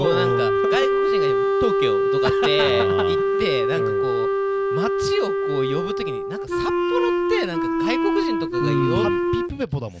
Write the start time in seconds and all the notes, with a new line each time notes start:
0.00 G4
6.48 F4
7.50 E4
8.49 F4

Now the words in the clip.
こうなんか外国人が東京とかってあー。言ってなんかこう街をこう呼ぶときになんか札幌ってなんか外国人とかがうん。呼パピップペポだもんね。